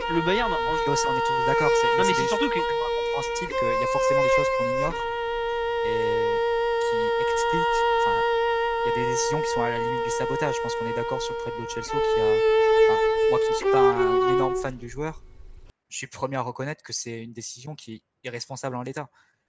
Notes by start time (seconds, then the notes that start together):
0.00 A#4
3.50 C5
4.91 A#4
11.87 A4
13.63 G4
13.96 F#4